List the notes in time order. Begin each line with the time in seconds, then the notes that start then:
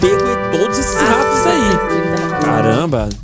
0.00 G3 G4 B4 D5
0.94 A4
1.38 F#3
1.86 E3 G4
2.30 F#4
2.36 D3